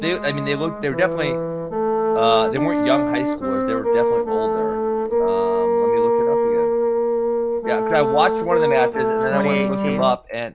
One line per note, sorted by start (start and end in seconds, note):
0.00 0.85 G#3
0.90 1.69 E3
1.69 2.53 A3
2.53 3.38 D4
3.40 3.82 C4
3.83 4.24 A#3
4.24 5.09 A3
5.09 7.62 A#3
7.62 8.47 A3
8.48 8.90 A#3
8.92 9.30 A3
9.30 10.14 G3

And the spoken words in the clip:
They. I mean, they looked. They were definitely. Uh, they weren't young high schoolers. They were definitely older. Um, let me look it up again. Yeah, because I watched one of the matches and then I went and looked him up and.